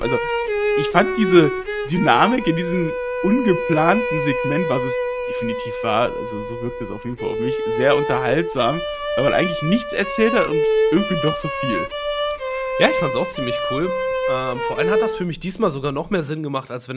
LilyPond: \new Staff \with { instrumentName = "violin" } { \time 4/4 \tempo 4 = 126 ais'4 gis'4 fis'4. gis'8 | ais'4 b'2.~ | b'1~ | b'2. a'4~ |
a'2 d''2~ | d''4 cis''4 a'4 d''4 | cis''4 d''4 c''2 | d''4 c''4. ais'8 a'4 | }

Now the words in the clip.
Also, ich fand diese Dynamik in diesem ungeplanten Segment, was es definitiv war, also so wirkt es auf jeden Fall auf mich, sehr unterhaltsam, weil man eigentlich nichts erzählt hat und irgendwie doch so viel. Ja, ich fand es auch ziemlich cool. Ähm, vor allem hat das für mich diesmal sogar noch mehr Sinn gemacht, als wenn